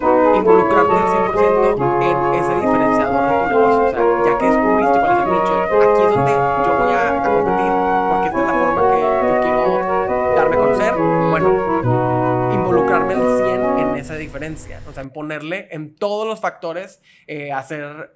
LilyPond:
<<
  \new Staff \with { instrumentName = "flute" } { \time 4/4 \tempo 4 = 137 b'4 cis''4 dis''2 | cis''2 dis''4 f''4~ | f''4 cis''4 dis''4 f''4 | dis''2 f''2~ |
f''4 fis''2 gis''4 | fis''8 e''8 dis''4 cis''4 dis''4 | e''8 dis''8 cis''2 b'4~ | b'4 cis''4 dis''2 | }
  \new Staff \with { instrumentName = "saxophone" } { \time 4/4 fis'8 gis'8 a'8 cis''4. c''4 | gis'2.~ gis'8 ais'8 | c''4 ais'4. gis'4 cis''8~ | cis''4 c''4 cis''2~ |
cis''8 b'8 ais'2 cis''4~ | cis''4. b'4 ais'8 b'4~ | b'2 ais'4 fis'4~ | fis'1 | }
  \new Staff \with { instrumentName = "saxophone" } { \time 4/4 dis'4 e'4 a'4 gis'8 fis'8 | f'2 dis'4 cis'4 | c'4 f'4 dis'4 cis'8 f'8 | ais'4 gis'2. |
cis'2. e'4 | fis'1 | b4 gis'4 fis'8 e'8 dis'4~ | dis'4 cis'4 b4 cis'4 | }
  \new Staff \with { instrumentName = "tuba" } { \time 4/4 b4 a8 gis8 fis4 gis4 | cis2 c'4 cis'4 | a4 ais4 c'4 cis'4 | fis4 gis4 cis4 cis'8 b8 |
ais8 gis8 fis2 cis'8 b8 | ais4 b4 fis4 b8 ais8 | gis8 fis8 e4 fis4 b,4~ | b,4 ais4 b2 | }
>>